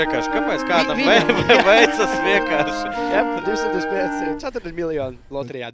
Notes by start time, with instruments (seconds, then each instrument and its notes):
0.00 clarinet D#4, bassoon D#4, oboe A#4, flute G5
0.30 bassoon D4
0.51 bassoon C4, oboe C5, flute G#5
0.97 bassoon D4, clarinet F4, oboe A#4
1.47 clarinet D#4, bassoon D#4, flute G5
1.73 bassoon D4
1.97 bassoon C4, oboe C5
2.22 bassoon A#3
2.44 bassoon G#3, flute F5
2.93 bassoon A#3, clarinet D4, oboe A#4
3.41 bassoon D#3, clarinet D#4, flute G5
3.93 clarinet D4